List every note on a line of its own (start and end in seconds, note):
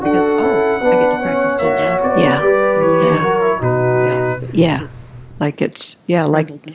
0.00 0.42 D4
0.00 0.40 F#4
0.00 0.81 A4
0.00 1.58 F#5
0.40 0.81 C#4
0.40 0.80 E4
0.81 1.59 B3
0.81 1.20 D4
0.81 1.20 B4
1.20 1.60 C#4
1.20 2.40 C#5
1.58 1.99 A#3
1.58 2.40 F#4
1.58 1.98 E5
2.03 2.42 B3
2.03 2.81 D5
2.40 2.81 G3
2.40 3.20 G4
2.40 3.20 B4
2.81 3.21 E3
2.81 3.61 C#5
3.21 3.61 F#3
3.21 3.40 F#4
3.21 3.59 A#4
3.40 3.59 E4
3.59 4.41 B2
3.59 4.39 D#4
3.59 4.39 F#4
3.59 4.43 B4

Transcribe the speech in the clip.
because oh, I get to practice generosity yeah, instead Yeah. of the opposite. Yeah. Which is, like it's yeah, like